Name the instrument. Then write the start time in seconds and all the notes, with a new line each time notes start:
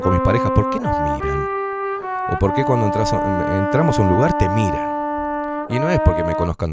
trombone
0.00 C4
0.82 D4
1.20 G4
2.01 F#4
2.44 D4
5.69 D#4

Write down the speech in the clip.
con mis parejas, ¿por qué nos miran? ¿O por qué cuando entras a- entramos a un lugar te miran? Y no es porque me conozcan